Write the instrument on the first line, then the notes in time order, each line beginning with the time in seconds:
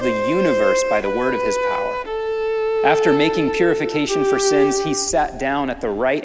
violin
0.00 C5
1.03 B4
2.05 A4
4.07 G4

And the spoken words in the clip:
the universe by the word of his power. After making purification for sins, he sat down at the right